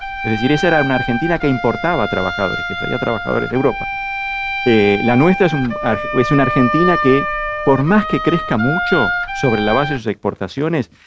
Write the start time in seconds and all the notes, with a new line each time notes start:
0.00 G5
1.40 F5
3.54 G5
5.69 D5
7.86 D#5
8.57 F5
9.27 G5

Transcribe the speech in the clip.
Es decir, esa era una Argentina que importaba trabajadores, que traía trabajadores de Europa. Eh, la nuestra es, es una Argentina que, por más que crezca mucho, sobre la base de sus exportaciones,